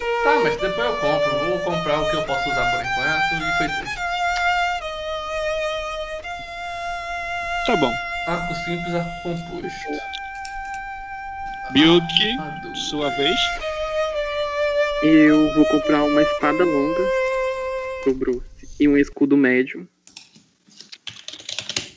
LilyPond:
\new Staff \with { instrumentName = "violin" } { \time 4/4 \tempo 4 = 106 ais'4 d''2 dis''4 | f''4 g''4 f''8 g''16 gis''16 f''4~ | f''8 dis''2~ dis''8 f''4~ | f''1~ |
f''4 g''2.~ | g''2. f''4 | dis''4 d''2 dis''4 | d''4 c''2. | }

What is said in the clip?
Tá, mas depois eu compro. Vou comprar o que eu posso usar por enquanto e foi triste. Tá bom. Arco simples, arco composto. Bilk, Armadura. sua vez. Eu vou comprar uma espada longa pro Bruce e um escudo médio.